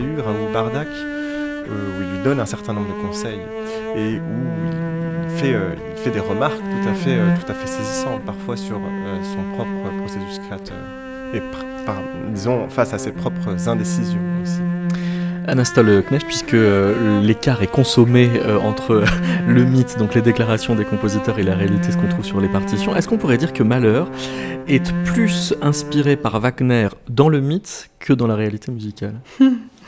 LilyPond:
\new Staff \with { instrumentName = "cello" } { \time 4/4 \tempo 4 = 73 a4 d'4 cis'4 gis4 | a4 e2 a4 | g8 f8 c'4 g2~ | g4 c'2 c4 |
f2. f'8 e'8 | d'8 c'8 ais4 c'4 f4 | b4 c'4 f4 g4 | c2 f4 d4 | }